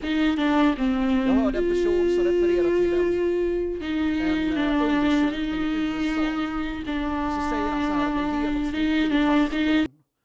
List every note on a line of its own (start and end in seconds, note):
0.02 0.37 D#4
0.37 0.75 D4
0.77 1.53 C4
1.53 3.80 F4
3.80 4.56 D#4
4.56 5.31 D4
5.31 6.83 D#4
6.86 8.73 D4
8.73 9.10 D#4
9.10 9.48 D4
9.51 9.86 D#4